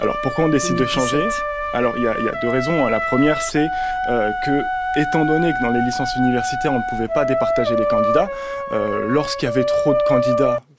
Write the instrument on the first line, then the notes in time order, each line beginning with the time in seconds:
flute
0.00 D5
2.33 E5
3.53 F#5
7.07 E5
7.65 D5
8.25 C#5
9.44 D5